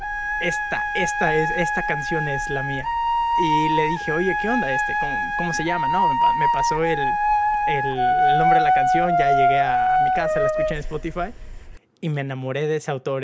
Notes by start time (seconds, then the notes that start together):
0.00 G#5
2.83 A#5
3.95 G#5
5.66 A#5
6.80 G#5
7.93 F#5
9.06 F5
9.62 F#5
10.19 D#5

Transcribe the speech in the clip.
esta, esta, es, esta canción es la mía. Y le dije, oye, ¿qué onda este? ¿Cómo, cómo se llama? No, me, pasó el, el, nombre de la canción, ya llegué a, mi casa, la escuché en Spotify y me enamoré de ese autor.